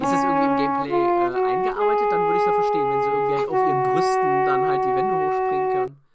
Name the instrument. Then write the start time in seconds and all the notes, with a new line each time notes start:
saxophone
0.00 C#4
0.87 F4
1.30 F#4
1.75 G#4
3.47 F#4